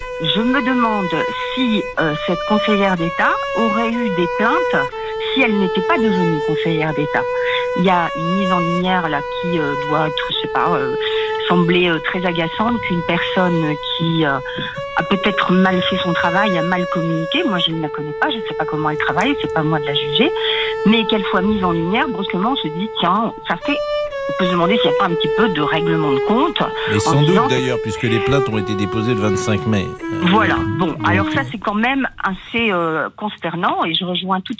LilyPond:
\new Staff \with { instrumentName = "violin" } { \time 4/4 \tempo 4 = 61 b'2 d''4 cis''4 | b'4 a'2 b'4 | cis''4 b'4. a'4. | b'2. cis''4~ |
cis''2 a'2~ | a'1 | d''8 cis''8 b'8 a'8 gis'4 a'4~ | a'8 g'8 fis'4. e'4 dis'8 | }